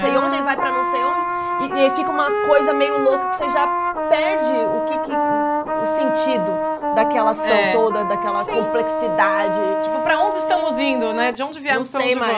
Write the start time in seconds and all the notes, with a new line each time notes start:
0.01 C#4
0.59 F4
1.70 F#4
2.26 G#4
3.11 F#4
3.40 F4
3.95 D#4
5.08 D4
5.67 D#4
6.80 D4
7.36 D#4
7.89 F4
8.50 D#4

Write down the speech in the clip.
sei onde, aí vai pra não sei onde. E, e aí fica uma coisa meio louca que você já perde o que. que o sentido daquela ação É. toda, daquela Sim. complexidade. Tipo, pra onde estamos indo, né? De onde viemos, sei onde mais.